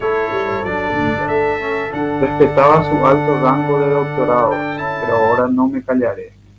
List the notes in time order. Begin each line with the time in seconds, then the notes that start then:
0.00 A3 E4 A4 C#5
0.31 G3
0.63 F#3 D4 D5
0.92 D3
1.27 A3 E5
1.60 C#4
1.90 D3 D4 F#5
4.16 D4
4.49 G5
4.76 C#4 E4 A5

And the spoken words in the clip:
entre comillas. Respetaba su alto rango de doctorados, pero ahora no me callaré.